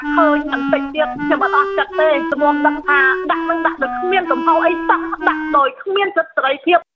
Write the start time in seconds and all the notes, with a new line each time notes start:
0.01 D4
0.45 C#4
0.95 B3
1.16 D4
1.38 G4
1.89 F#4
2.09 E4
2.34 D4
2.83 F#4
3.28 E4
3.77 B3
4.22 E4
5.16 D#4